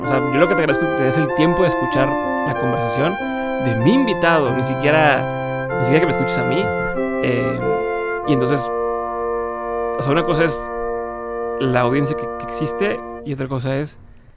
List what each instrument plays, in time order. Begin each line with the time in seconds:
0.00 tuba D4, trombone F4, horn A4, trumpet F5
0.33 horn B4
0.65 tuba E4, trombone G4, horn C5, trumpet G5
1.27 tuba F4, trombone F4, trumpet A5
1.59 tuba E4
1.89 tuba D4, horn D5
2.23 tuba C4
2.54 tuba A#3, trumpet G5
3.16 tuba C4, trombone E4, horn C5
3.77 tuba F3, trombone F4, trumpet A5
4.42 tuba C3, trombone E4, trumpet G5
5.68 tuba F3, trombone A4, trumpet F5
6.94 tuba C4, trombone G4, trumpet E5
7.56 tuba A3, trombone F4, trumpet F5
8.22 tuba A#3, horn A#4, trumpet D5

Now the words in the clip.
O sea, yo lo que te agradezco es que te des el tiempo de escuchar la conversación de mi invitado. Ni siquiera, ni siquiera que me escuches a mí. Eh, y entonces, o sea, una cosa es la audiencia que, que existe y otra cosa es